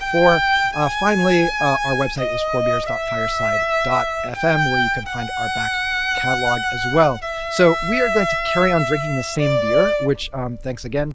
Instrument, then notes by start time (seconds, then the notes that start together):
violin
0.00 G5
0.72 G#5
2.17 D#5
2.86 E5
4.34 G5
5.05 F#5
7.21 E5
9.39 D5